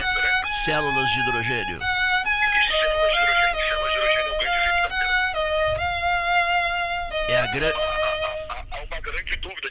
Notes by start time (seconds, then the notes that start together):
0.00 F#5
0.43 G#5
1.80 F#5
2.24 G#5
2.69 D#5
3.12 F5
3.53 D#5
4.44 F5
4.90 F#5
5.34 D#5
5.78 F5
7.10 D#5
7.43 F#5
7.60 D#5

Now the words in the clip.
elétricos. células de hidrogênio. E células de hidrogênio. Células de hidrogênio é o grande VIP da feira. É a grande há, há, há, uma grande dúvida